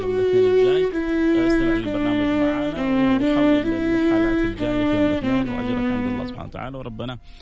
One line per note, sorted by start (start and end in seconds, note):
0.00 0.91 F#4
0.92 1.83 E4
1.84 2.75 D4
2.76 3.20 C4
3.20 3.63 D4
3.63 4.54 E4
4.59 5.22 D4
5.22 5.45 C4
5.45 6.36 B3